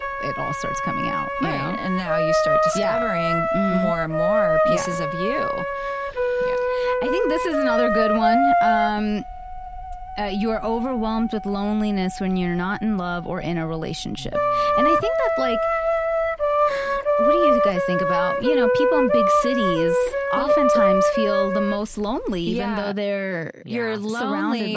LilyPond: \new Staff \with { instrumentName = "flute" } { \time 4/4 \tempo 4 = 88 cis''2. dis''4 | e''2 dis''4 cis''4~ | cis''4 b'2 dis''4 | f''4 fis''2.~ |
fis''1~ | fis''4 d''4 e''2 | d''8 cis''8 d''4 cis''4 b'4 | d''8 cis''8 b'8 cis''8 d''4 cis''4 | }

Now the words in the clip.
it all starts coming out. You right know? and now you start Yeah. discovering Mhm. more and more pieces of you Yeah. I think this is another good one. Um uh, you are overwhelmed with loneliness when you're not in love or in a relationship. And I think that, like, what do you guys think about, you know, people in big cities oftentimes feel the most lonely, even though they're You're surrounded lonely.